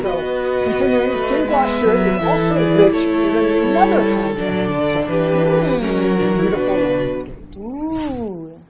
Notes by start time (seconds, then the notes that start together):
0.00 B3 F#4 B4 D#5
1.13 A3
1.44 G#3 B3 E5
1.84 F#3
2.19 E3 E4 A4
2.56 G#4 D5
2.90 A3 A4 C#5
3.62 G3
4.35 F#3 D4 D5
4.71 D3
5.08 E3 G4 B4
5.78 F#3 C#4 F#4 A#4
6.18 D4
6.36 E4
6.53 B2 D4 B4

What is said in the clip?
So, continuing, Jingguo Shi is also rich in another kind of resource Hmm. beautiful landscapes. Ooh.